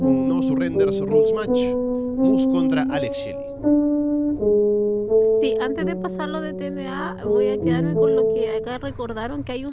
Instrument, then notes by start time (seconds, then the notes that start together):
tuba
0.00 C4
0.74 G3
1.09 A3
1.47 B3
2.17 C4
2.89 C#4
3.63 D4
4.39 G#3
5.07 A3
5.78 F#3
7.23 G#3
7.61 E3
7.94 A3